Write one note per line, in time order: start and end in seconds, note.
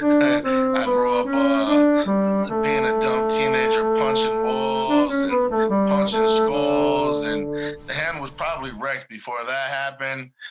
0.00 0.41 D4
0.43 0.84 C4
0.84 1.24 B3
1.24 1.65 C#4
1.67 2.05 D4
2.05 2.47 G3
2.48 4.86 A3
4.87 5.07 D4
5.07 5.28 C#4
5.28 5.49 B3
5.50 5.68 A3
5.68 6.10 G3
6.11 6.50 A3
6.50 7.74 D3